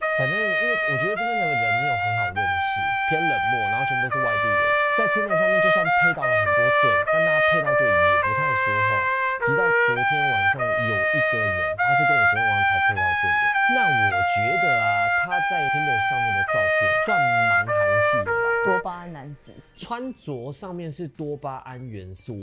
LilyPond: \new Staff \with { instrumentName = "trumpet" } { \time 4/4 \tempo 4 = 102 dis''2 f''2 | g''2. d''4~ | d''4 dis''4 f''8 dis''8 d''4 | dis''4 d''4 c''2 |
ais'4 g''4 dis''2 | f''4 g''4 gis''4 g''4 | f''2 g''2 | dis''4 f''4 d''4 ais'4 | }